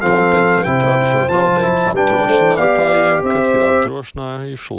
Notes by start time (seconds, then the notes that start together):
0.00 F3 C4 A4 F5
0.64 C3 E4 C5 G5
1.28 F3 F4 A5
1.61 E4
1.93 G3 D4 B4 G5
2.27 A3 C5
2.56 B3 G4 D5 F5
3.23 C4 C5 E5